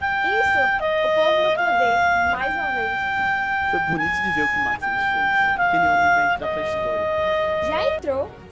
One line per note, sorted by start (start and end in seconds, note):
0.00 0.80 G5
0.80 1.56 D#5
1.56 2.36 F5
2.39 3.97 G5
3.97 4.77 G#5
4.80 5.57 G5
5.57 6.37 F5
6.41 7.99 D#5